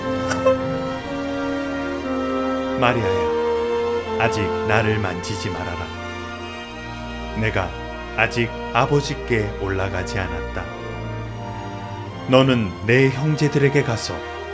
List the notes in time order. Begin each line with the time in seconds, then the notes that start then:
0.00 C4
1.04 C#4
2.02 C4
3.01 A#3
4.05 A3
5.04 A#3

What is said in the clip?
마리아야, 아직 나를 만지지 말아라. 내가 아직 아버지께 올라가지 않았다. 너는 내 형제들에게 가서